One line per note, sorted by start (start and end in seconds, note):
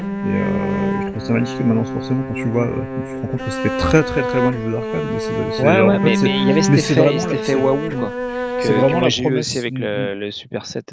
0.00 1.13 G3
1.13 3.39 C3
3.39 3.95 C4
3.98 4.53 B3
4.53 5.66 A3
5.68 6.78 G3
6.78 7.91 A3
7.92 9.04 B3